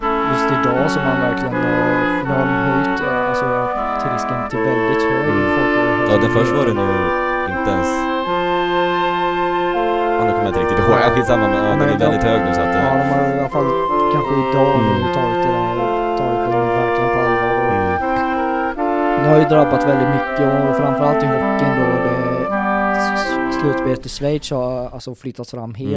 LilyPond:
<<
  \new Staff \with { instrumentName = "flute" } { \time 4/4 \tempo 4 = 80 a'2 b'4 a'4 | d''2 cis''4 d''4~ | d''4 g''2 a''4~ | a''4 f''4 g''2 |
f''2 c'''4 ais''4 | a''4 f''2 g''4~ | g''4 f''2 e''4~ | e''4 d''2 c''4 | }
  \new Staff \with { instrumentName = "oboe" } { \time 4/4 e'4 fis'4 gis'4 fis'4~ | fis'4 e'4 a'2~ | a'4 d''4 c''2~ | c''2 d''4 c''8 g'8 |
a'2 c''2~ | c''2 d''2 | c''8 ais'8 a'4 g'2 | a'2 g'2 | }
  \new Staff \with { instrumentName = "clarinet" } { \time 4/4 cis'2 d'4 cis'4 | b2 e'4 f'4~ | f'2 e'4 f'4~ | f'2. e'4 |
c'2 g'8 f'8 g'4 | f'1 | e'4 f'4 d'4 c'4~ | c'2 b4 e'4 | }
  \new Staff \with { instrumentName = "bassoon" } { \time 4/4 a4 fis4 f4 fis4 | b4 gis4 a4 d'4~ | d'8 c'8 b4 c'4 f4~ | f4 a4 ais4 c'4 |
f2 e8 d8 c4 | f4 a4 ais2 | c'4 d'4 b4 c'8 b8 | a8 g8 f4 g4 c4 | }
>>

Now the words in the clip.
just idag som man verkligen har, nu har de höjt eh, alltså att- till risken till väldigt hög Mm. folkhälsomyndigheten. Ja den först var den ju inte ens Ja nu kommer jag inte riktigt ihåg, ja, skitsamma men ja, Ja, den men är de- väldigt hög nu så att eh, Ja de har i alla fall kanske idag nu Mm. tagit det där, tagit det nu verkligen på allvar och mm, Det har ju drabbat väldigt mycket och framförallt i hockeyn då det Slutspelet i Schweiz har alltså flyttats fram helt.